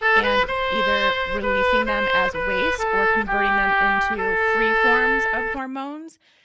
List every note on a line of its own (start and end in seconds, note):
0.01 0.22 A4
0.22 0.46 B4
0.47 1.40 C5
1.42 1.85 B4
1.85 2.32 C5
2.33 2.78 B4
2.78 3.25 A4
3.26 4.17 G4
4.17 5.56 A4